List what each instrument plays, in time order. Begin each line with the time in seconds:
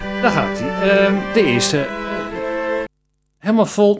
0.00 cello G3 G4, oboe B4, violin D5
0.55 cello F#3 A4, oboe A4
0.88 oboe B4
1.14 cello G3 G4, oboe C5
1.72 cello G#3 E4, oboe B4, violin E5
2.30 cello A3, oboe A4, violin C5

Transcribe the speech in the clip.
Daar gaat hij. Ehm, de eerste. eh, helemaal vol.